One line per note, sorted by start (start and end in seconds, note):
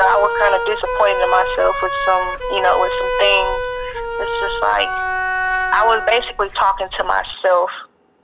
0.00 0.79 A#4
0.84 1.58 B4
1.58 2.37 C#5
2.39 3.94 B4
3.94 4.73 A#4
4.76 6.34 F#4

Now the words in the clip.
I was kind of disappointed in myself with some, you know, with some things. It's just like I was basically talking to myself,